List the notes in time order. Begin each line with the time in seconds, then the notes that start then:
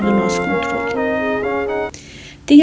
0.00 F3 C4 A4 F5
0.46 A#3 C#4 A#4
0.92 C4 D#4 D#5
1.18 G#4
1.42 C#4 F5
1.67 D#4 F#5